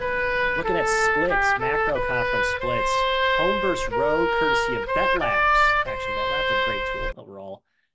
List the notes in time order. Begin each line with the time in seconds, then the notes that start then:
0.00 B4
0.63 A4
1.29 G4
1.59 A4
1.94 B4
2.59 C5
3.91 A#4
4.86 C5
5.20 D5
5.85 C5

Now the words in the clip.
Looking at splits, macro conference splits, home versus road, courtesy of Bet Labs. Action Bet Labs, a great tool that we're all